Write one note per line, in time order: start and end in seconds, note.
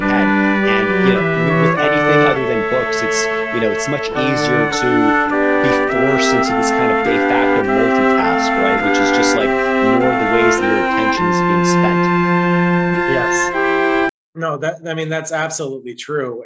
0.00 0.87 G3
0.00 0.58 D4
0.00 1.46 B4
0.00 1.14 D5
0.59 1.77 G4
0.87 1.17 F#3
1.14 1.77 E3
1.14 1.73 E5
1.48 1.76 C#5
1.76 2.33 D3
1.76 4.72 A4
1.76 2.34 D5
1.76 2.35 F#5
2.33 4.10 A3
2.33 4.10 C#5
2.33 4.11 E5
4.14 4.70 D3
4.14 4.71 D5
4.14 5.30 F#5
4.70 5.29 D4
4.70 5.88 D4
4.70 5.30 A4
5.30 5.88 B3
5.30 6.48 G4
5.30 5.88 D5
5.88 6.45 A#3
5.88 7.04 C4
5.88 6.46 E5
6.45 7.04 A3
6.45 7.05 A4
6.45 7.63 F5
7.04 7.64 B3
7.04 7.62 D4
7.04 8.23 G4
7.64 8.79 C4
7.64 8.19 C4
7.64 8.23 E5
8.19 8.78 A3
8.19 8.82 A4
8.19 9.40 F5
8.79 9.39 B3
8.79 9.38 D4
8.85 10.02 G4
9.40 10.28 C4
9.40 10.01 C4
9.40 9.99 E5
10.00 10.57 A3
10.00 10.59 A4
10.00 10.59 F5
10.29 10.88 F4
10.57 11.16 C4
10.57 10.88 A#4
10.57 11.16 G5
10.88 11.17 E4
10.88 14.09 C5
11.16 12.94 F3
11.16 13.52 F4
11.16 13.51 A5
12.95 13.52 F4
13.52 14.09 E4
13.52 14.09 G4
13.52 14.09 G5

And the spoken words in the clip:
head and you know w- with anything other than books it's you know it's much easier to be forced into this kind of de facto multitask, right? Which is just like more the ways that your attention is being spent. Yes. No, that I mean that's absolutely true.